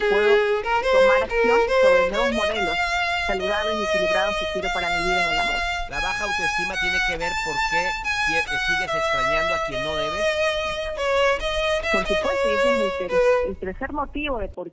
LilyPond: \new Staff \with { instrumentName = "violin" } { \time 4/4 \tempo 4 = 142 gis'4. ais'8 c''4 ais'4 | c''4 cis''8 dis''8 f''2 | dis''2. f''4~ | f''2 gis''2 |
fis''4 a''2 gis''4 | fis''4 e''2 dis''4~ | dis''2 cis''4 dis''4 | e''8 dis''8 cis''2 b'4 | }